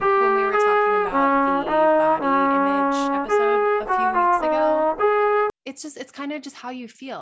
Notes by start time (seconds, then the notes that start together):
0.01 G4
0.52 G#4
1.11 C#4
1.67 D#4
2.20 C#4
3.28 G#4
3.88 F#4
4.13 F4
4.41 D#4
4.99 G#4